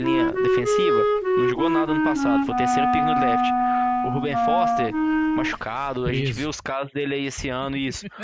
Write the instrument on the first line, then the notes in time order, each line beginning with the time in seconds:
clarinet
0.00 E4
0.32 F#4
0.62 G#4
1.21 F#4
1.56 E4
1.85 D#4
2.15 C#4
2.46 B3
4.29 A#3
4.88 D#4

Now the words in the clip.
linha defensiva, não jogou nada ano passado, foi o terceiro pick no draft. O Ruben Foster, machucado, a gente viu os casos dele aí esse ano, isso,